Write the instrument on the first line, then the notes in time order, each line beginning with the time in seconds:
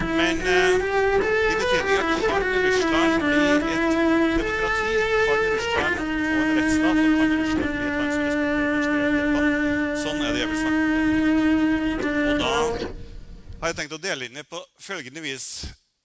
cello
0.00 E4
0.40 F#4
0.80 G4
1.21 A4
1.61 B4
1.80 G4
1.99 E4
2.20 A4
2.31 G4
2.41 F#4
2.80 E4
3.20 D4
3.60 E4
4.40 A4
5.58 A#4
5.81 F4
5.97 D#4
7.61 D4
10.39 D#4
12.02 D4
12.40 A#3